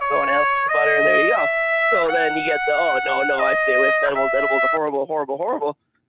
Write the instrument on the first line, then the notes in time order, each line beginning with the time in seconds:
trumpet
0.00 C#5
0.68 D#5
1.36 E5
2.08 F#5
3.38 D#5
4.14 E5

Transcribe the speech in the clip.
throw an ounce of butter, and there you go. So then you get the, oh, no, no, I stay away from edibles. Edibles are horrible, horrible, horrible.